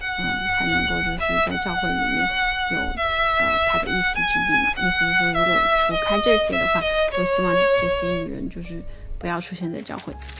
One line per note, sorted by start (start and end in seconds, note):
0.00 1.18 F#5
1.19 1.49 E5
1.50 2.97 F#5
2.97 3.85 E5
3.86 4.15 F#5
4.15 4.74 G#5
4.76 5.34 F#5
5.34 5.90 E5
5.90 6.49 D#5
6.52 6.81 E5
6.81 7.10 D#5
7.11 8.28 C#5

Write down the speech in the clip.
嗯，才能够就是在教会里面有。呃，他的一席之地嘛，意思就是说，如果除开这些的话，都希望这些女人就是不要出现在教会。